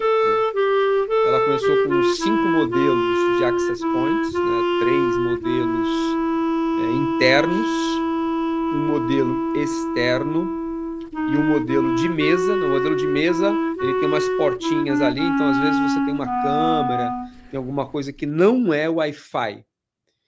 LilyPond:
\new Staff \with { instrumentName = "clarinet" } { \time 4/4 \tempo 4 = 111 a'4 g'4 a'4 g'8 f'8 | e'4 f'2 e'4 | f'2 e'2~ | e'1~ |
e'1~ | e'8 dis'4 e'4 fis'4.~ | fis'8 e'4 fis'4. e'8 d'8 | cis'2 b2 | }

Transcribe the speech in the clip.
né? Ela começou com cinco modelos de access points, né? três modelos é, internos, um modelo externo e um modelo de mesa. No modelo de mesa, ele tem umas portinhas ali, então às vezes você tem uma câmera, tem alguma coisa que não é Wi-Fi.